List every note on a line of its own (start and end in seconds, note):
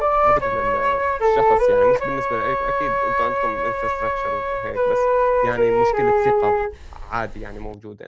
0.00 0.39 D5
0.40 1.19 C#5
1.19 1.58 A4
1.58 1.98 B4
2.00 4.75 C#5
4.75 5.54 B4
5.56 5.93 A#4
5.93 6.72 G#4